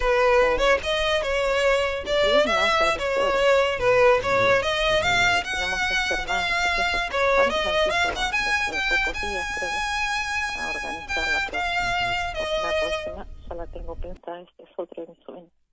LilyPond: \new Staff \with { instrumentName = "violin" } { \time 4/4 \tempo 4 = 146 b'4. cis''8 dis''4 cis''4~ | cis''4 d''4 e''4~ e''16 cis''8.~ | cis''4~ cis''16 b'4 cis''4 dis''8.~ | dis''16 f''4 fis''2 f''8.~ |
f''4~ f''16 cis''4 dis''4 f''8 fis''16~ | fis''16 gis''4 g''4 gis''4.~ gis''16~ | gis''2. g''4 | f''2 dis''2 | }